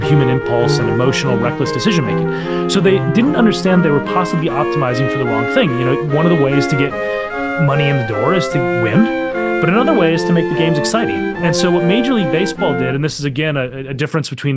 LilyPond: <<
  \new Staff \with { instrumentName = "trumpet" } { \time 4/4 \tempo 4 = 148 ais'1 | c''4. ais'8 gis'4 g'4 | gis'4 ais'4 c''4 cis''4 | dis''4 f''4 cis''4 dis''4 |
f''4 dis''4 f''4 g''4 | e''4 f''4 g''4 f''4 | g''4 a''2 g''4 | a''8 g''2~ g''8 f''4 | }
  \new Staff \with { instrumentName = "horn" } { \time 4/4 g'4 gis'4 g'8 gis'8 ais'4~ | ais'8 gis'8 g'4 f'4 e'4 | f'4 dis'2 ais'4 | gis'2 ais'4 gis'4~ |
gis'8 ais'8 c''4 cis''2 | c''1 | ais'4 a'4 d''4 g'4 | c''4 d''4 c''8 ais'8 a'4 | }
  \new Staff \with { instrumentName = "viola" } { \time 4/4 dis'4 f'2 dis'4~ | dis'8 f'8 c'2.~ | c'4 ais4 gis8 c'8 f'4 | dis'4 cis'8 dis'8 f'4 dis'4 |
f'8 fis'8 gis'2 ais'4 | g'4 f'4 e'4 f'4 | e'4 f'2 e'4 | f'2 e'4 c'4 | }
  \new Staff \with { instrumentName = "double bass" } { \time 4/4 dis4. d8 dis8 f8 g8 dis8 | gis4 e4 f4 c4 | f4 g4 gis4 ais4 | c'4 cis'4 ais4 c'4 |
cis'4 gis4 cis'4 ais4 | c'4 f4 c'4 a4 | g4 f4 ais8 a8 ais8 g8 | f4 ais4 c'4 f4 | }
>>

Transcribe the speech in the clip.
human impulse and emotional, reckless decision making. So they didn't understand they were possibly optimizing for the wrong thing. You know, one of the ways to get money in the door is to win, but another way is to make the games exciting. And so, what Major League Baseball did, and this is again a, a difference between